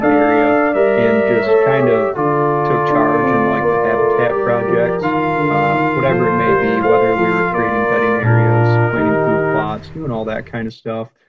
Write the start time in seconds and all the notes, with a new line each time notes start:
0.00 D4 A4 D5 F5
0.73 G3 A#4 E5
1.41 A3 A4 C#5
1.79 G4
2.14 D3 F4 A4 D5
2.89 D4
3.21 C4
3.58 A#3 A#4
3.95 A3
4.28 G3 G4
4.67 F3
5.00 D#3 F4 F5
5.35 D3
5.68 D#3
6.07 F3 A4 C5
6.45 G3 A#4
6.81 A3 C5 F5
7.16 F3 A4
7.51 A#3 A#4 D5
8.21 A#2 D4 F4 A#4
8.94 D#3 D#4 G4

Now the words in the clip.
the area. and just kind of took charge in like the habitat projects, uh, whatever it may be, whether we were creating bedding areas, planting food plots, doing all that kind of stuff.